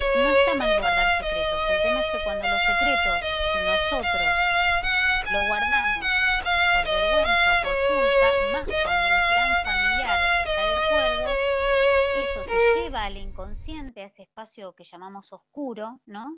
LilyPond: \new Staff \with { instrumentName = "violin" } { \time 4/4 \tempo 4 = 149 cis''4. dis''8 f''4 dis''4~ | dis''2 f''2 | dis''2 f''2 | fis''4 gis''2 fis''4 |
f''4 dis''4 f''4 cis''4~ | cis''4. dis''8 f''2 | fis''4 f''4 dis''2 | cis''2. ais'4 | }